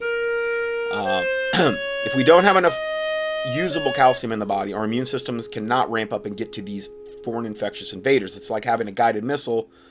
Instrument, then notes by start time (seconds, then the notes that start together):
clarinet
0.00 A#4
1.04 C5
1.58 C#5
2.64 D#5
3.70 C#5
4.20 G#4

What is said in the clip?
uh, If we don't have enough usable calcium in the body, our immune systems cannot ramp up and get to these foreign infectious invaders. It's like having a guided missile